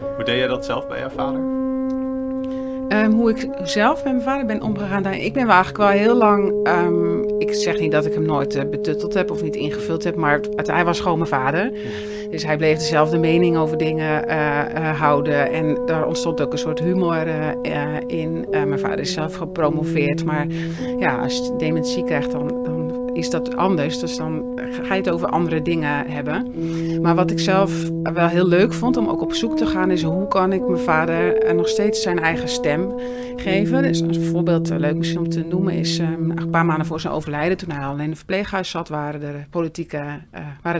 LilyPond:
\new Staff \with { instrumentName = "tuba" } { \time 4/4 \tempo 4 = 52 cis'4 c'2 cis'4 | cis4 gis2.~ | gis2. ais4~ | ais4 b2. |
g8 fis8 e4 b2~ | b2. e4~ | e4 e'8 dis'8 cis'8 b8 a4 | b4 e2. | }